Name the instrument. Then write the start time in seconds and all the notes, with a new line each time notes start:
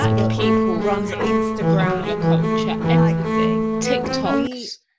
double bass
0.00 A2
0.40 A3
0.79 G#3
1.22 A3
1.61 E3
1.82 F#3
2.04 G#3
2.21 E3
2.42 A3
2.83 E3
3.24 A3
3.83 B3
4.07 C4
4.25 C#4